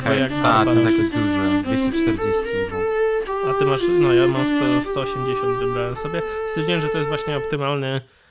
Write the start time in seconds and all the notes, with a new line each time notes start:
0.00 C4
0.29 D4
0.56 E4
1.11 D4
1.63 C4
1.92 E4
2.18 A4
2.44 A#4
2.69 A4
3.26 G4
3.79 F4
4.34 D4
4.84 G4
5.95 A4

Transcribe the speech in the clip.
B jak Barbara. A, ten taki 6. duży, 240 W. A ty masz, no ja mam 100, 180 wybrałem sobie. Stwierdziłem, że to jest właśnie optymalny